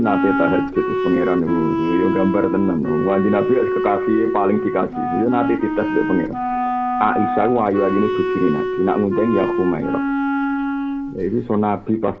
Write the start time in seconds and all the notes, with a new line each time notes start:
0.00 C#4
0.72 F#4
1.43 E4
2.80 F#4
4.89 B3
5.25 C#4
5.58 D#4
6.29 B3
7.71 F#4
9.07 F4
9.77 C#4